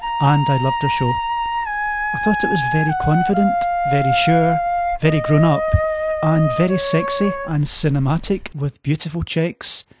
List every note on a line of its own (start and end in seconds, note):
0.00 1.65 A#5
1.65 2.89 G#5
2.89 3.30 F#5
3.32 4.98 F5
5.01 6.67 D#5
6.67 7.51 C#5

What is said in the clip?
and I loved her show. I thought it was very confident, very sure, very grown up, and very sexy and cinematic with beautiful checks